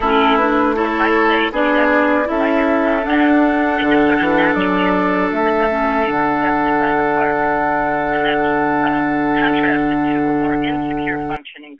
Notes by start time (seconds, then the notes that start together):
0.00 A3 C#4 E4 A4
0.37 D4 B4
0.75 E4 A4 C#5
1.51 B3 D4 G#4 D5
2.24 C#4 E4 A4 E5
3.02 D4 F#5
3.81 D3
4.19 E3
4.53 F#3 D5
5.31 A3 E5
5.69 C#4
6.04 D3 D4 F#5